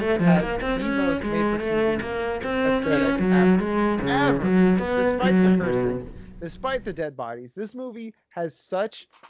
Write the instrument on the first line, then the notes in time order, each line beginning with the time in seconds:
cello
0.00 A3
0.19 F3
0.39 A#3
0.61 C4
0.81 C#4
1.22 G#3
1.59 A3
2.01 A#3
2.43 C4
2.82 C#4
3.19 F#3
3.59 G#3
4.01 C#3
4.42 F#3
4.78 B3
5.22 F#3
5.61 B2